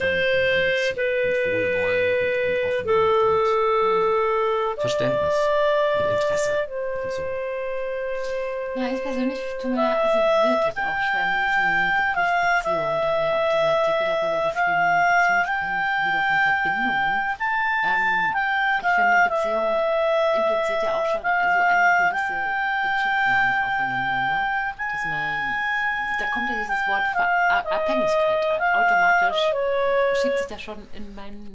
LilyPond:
\new Staff \with { instrumentName = "clarinet" } { \time 4/4 \tempo 4 = 63 c''4 b'2 a'4~ | a'4 d''2 c''4~ | c''2~ c''16 e''4 g''8.~ | g''8. f''8 e''2 f''8.~ |
f''16 g''2 a''4 g''8 f''16~ | f''16 e''2 f''4 g''8.~ | g''2 gis''2 | g''8 f''8 dis''4 f''8. dis''16 cis''4 | }